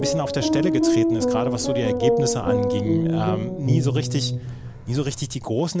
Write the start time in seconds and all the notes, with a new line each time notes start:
0.00 C#4
0.41 D#4
0.80 E4
1.19 B3
1.63 C#4
1.83 B3
2.00 A#3
2.45 B3
2.85 E3
3.25 F#3
3.65 B2